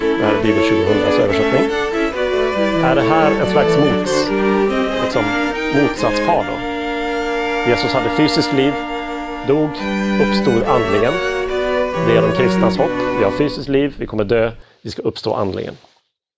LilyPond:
<<
  \new Staff \with { instrumentName = "violin" } { \time 4/4 \tempo 4 = 141 a'8 b'8 cis''4 d''4 e''4 | fis''8 e''8 d''2 cis''4 | d''4. c''8 ais'4 dis''4 | f''4 g''4 gis''4 f''4~ |
f''1~ | f''2. g''4~ | g''8 fis''8 e''4 fis''4 d''4 | cis''2 b'2 | }
  \new Staff \with { instrumentName = "violin" } { \time 4/4 e'4 a'4. gis'8 a'4~ | a'4 b'2 a'4~ | a'4. fis'8 g'4. c''8 | ais'2 c''4 ais'4~ |
ais'1~ | ais'2. b'4~ | b'4 cis''2 b'4~ | b'4 ais'4 fis'2 | }
  \new Staff \with { instrumentName = "viola" } { \time 4/4 cis'8 d'8 e'4 d'4 cis'4 | d'8 e'8 fis'4 e'2 | a4 d'2 c'8 gis'8 | d'4 dis'8 d'8 dis'4 d'4~ |
d'1~ | d'1~ | d'4 a'8 g'8 fis'2 | g'4 fis'8 e'8 d'2 | }
  \new Staff \with { instrumentName = "cello" } { \time 4/4 a2 b4 a4 | d'8 cis'8 b8 a8 g8 e8 a8 g8 | fis8 e8 fis8 d8 g4 c'4 | ais4 dis'4 gis4 ais4~ |
ais1~ | ais2. g4~ | g4 a4 ais4 b4 | e4 fis4 b,2 | }
>>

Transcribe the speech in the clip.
Det här är Bibel 2000s översättning. Är det här en slags mots, eh, liksom, motsatspar då? Jesus hade fysiskt liv, dog, uppstod andligen. Det är de kristnas hopp. Vi har fysiskt liv, vi kommer dö, vi ska uppstå andligen.